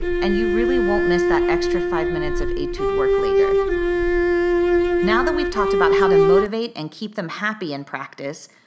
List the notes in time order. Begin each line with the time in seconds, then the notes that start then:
0.02 F4
2.78 G4
3.68 F4
5.53 G4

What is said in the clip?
and you really won't miss that extra five minutes of etude work later. Now that we've talked about how to motivate and keep them happy in practice,